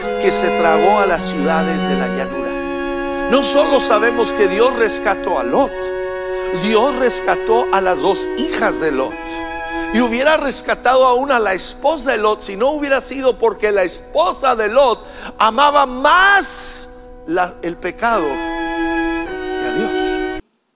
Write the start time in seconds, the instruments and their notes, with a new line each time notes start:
0.00 cello G#3, viola G#4, violin B4 F5
1.14 cello F#3, viola A#4, violin C#5 F#5
2.29 cello C#4, viola F4, violin G#5
5.66 cello F#4, viola F#4, violin A#5
7.93 cello D#4, violin B4
9.09 viola E4, cello E4, violin G#5
10.20 cello B3, viola D#4, violin F#5
18.12 cello E4, viola E4, violin G#5
19.25 cello D#4, viola F#4, violin F#5